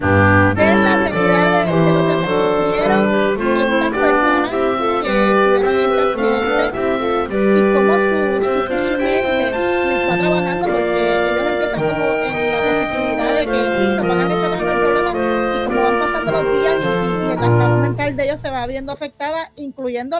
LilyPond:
<<
  \new Staff \with { instrumentName = "oboe" } { \time 4/4 \tempo 4 = 107 g'4 a'4 d''4 c''4~ | c''4 b'4 c''4 d''4 | e''4 d''4 e''4 f''4 | e''4 d''2 e''8 f''8 |
g''4 a''2 f''4~ | f''4 g''2. | f''4 dis''4 d''4 dis''4 | d''4 c''2 ais'4 | }
  \new Staff \with { instrumentName = "clarinet" } { \time 4/4 d'4 e'4 a'4 g'4 | a'4. g'8 f'8 e'8 d'4 | g'8 a'8 b'4 c''8 b'8 a'4 | g'8 a'8 b'2 c''4~ |
c''2. d''4~ | d''4 ais'4 dis''4. d''8 | c''4 ais'8 a'8 ais'4 c''4 | ais'2 a'4 f'4 | }
  \new Staff \with { instrumentName = "horn" } { \time 4/4 b4 cis'4 d'4 e'4 | d'2 c'4 g'8 f'8 | e'8 f'8 g'2 c'8 d'8 | e'8 f'8 g'2~ g'8 f'8 |
g'8 e'8 f'2.~ | f'4 dis'4 ais'4 dis'4 | f'1~ | f'4 g'4 f'8 dis'8 d'4 | }
  \new Staff \with { instrumentName = "double bass" } { \time 4/4 g,4 g4 f4 e4 | fis4 g4 a4 b4 | c'4 g4 c'4 a8 b8 | c'4 g2 c'8 d'8 |
e'8 c'8 f'4 f4 ais4~ | ais4 dis4 dis'8 d'8 c'8 ais8 | a8 g8 f4 ais4 a4 | ais4 dis4 f4 ais,4 | }
>>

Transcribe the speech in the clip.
ver la realidad de, de lo que sufrieron estas personas que estuvieron en este accidente y cómo su, su, su mente les va trabajando porque ellos empiezan como en la positividad de que sí, nos van a rescatar, no hay problema, y como van pasando los días y, y, y la salud mental de ellos se va viendo afectada, incluyendo